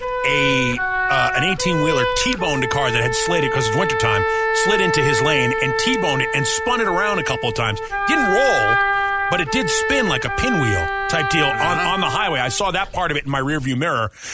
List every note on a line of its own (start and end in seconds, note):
0.00 0.76 B4
0.76 1.55 F#4
1.58 2.36 B4
2.38 7.89 A4
7.89 9.46 G4
9.46 10.25 A4
10.26 12.62 G4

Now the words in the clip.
a uh, an 18 wheeler T-boned a car that had slid it because it's wintertime, slid into his lane and T-boned it and spun it around a couple of times. Didn't roll, but it did spin like a pinwheel type deal on, on the highway. I saw that part of it in my rearview mirror.